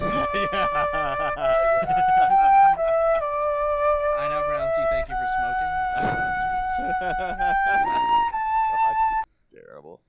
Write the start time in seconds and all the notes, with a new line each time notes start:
0.00 D5
1.38 E5
1.85 F#5
2.29 G5
2.76 E5
3.20 D5
4.58 E5
5.09 F#5
7.38 G5
7.83 A#5
8.31 A5